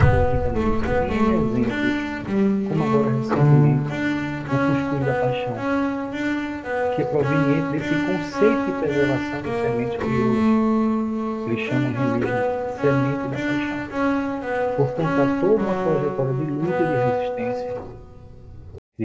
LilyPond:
\new Staff \with { instrumentName = "double bass" } { \time 4/4 \tempo 4 = 108 b4 a8 b8 a4 d'4 | g4 a4 d4 d'4 | cis'4 b4 cis'4 d'4 | b4 cis'4 d'4 cis'4 |
d'4 ais4 a2~ | a4 d'8 cis'8 b4 cis'4 | d'4 cis'4 b4 cis'4 | fis2 b2 | }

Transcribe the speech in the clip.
envolvida nisso. N exemplos, como agora recentemente o cuscuz da paixão, que é proveniente desse conceito de preservação de sementes crioulas, que eles chamam remis de semente da paixão, por contar toda uma trajetória de luta e de resistência de